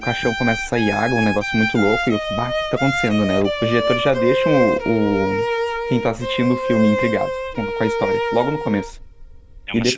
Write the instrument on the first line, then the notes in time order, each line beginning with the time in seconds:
violin
0.00 G5
0.72 G#5
1.41 G5
1.75 F5
2.09 D#5
2.76 F5
3.10 D#5
3.44 D5
4.13 C5
4.79 A#4
6.20 C5
7.54 A#4